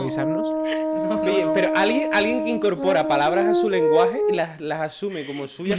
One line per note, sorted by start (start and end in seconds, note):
0.00 2.75 D#4
2.75 2.98 C#4
3.00 3.23 D#4
3.24 3.70 F4
3.70 4.14 A#4
4.14 4.37 G#4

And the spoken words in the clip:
avisarnos. No, no, Oye, no. pero alguien, alguien que incorpora palabras a su lenguaje y las, las asume como suyas